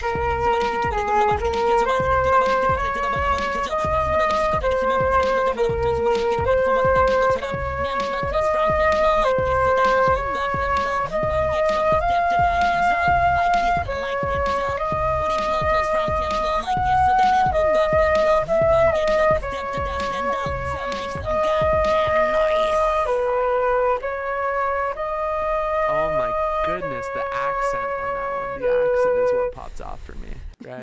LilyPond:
\new Staff \with { instrumentName = "flute" } { \time 4/4 \tempo 4 = 65 ais'4 gis'8 ais'8 c''4 cis''4 | dis''4 c''4 ais'4 c''4 | cis''4 dis''4 c''4 cis''4 | dis''4 f''2 cis''4 |
dis''2 fis''4 dis''4 | e''8 dis''8 cis''2 dis''4~ | dis''4 b'4 cis''4 dis''4~ | dis''4 cis''2 b'4 | }